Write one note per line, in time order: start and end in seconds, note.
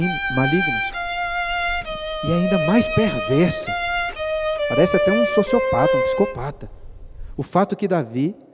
0.00 0.91 G5
0.93 1.84 F5
1.84 3.66 D#5
3.66 4.11 F5
4.15 4.58 D#5
4.58 5.46 D5
5.46 6.37 C5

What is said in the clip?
malignos. E é ainda mais perverso, parece até um sociopata, um psicopata, o fato que Davi